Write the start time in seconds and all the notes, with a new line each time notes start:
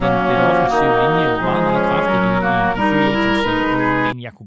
0.00 F#3 A#3 C#4 F#4
0.34 F3
0.69 D#3 D#4
1.39 F3 G#3 G#4
1.72 C#4
2.06 F#3 A#4
2.41 A#3 F#4
2.74 G3 D#4 A#4
3.11 E4
3.43 G#3 D#4 B4
3.78 G#4